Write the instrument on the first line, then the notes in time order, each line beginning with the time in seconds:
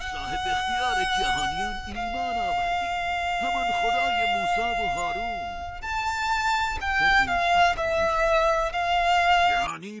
violin
0.00 F#5
1.94 F5
5.82 A5
6.80 G5
7.27 F5
7.76 E5
8.72 F5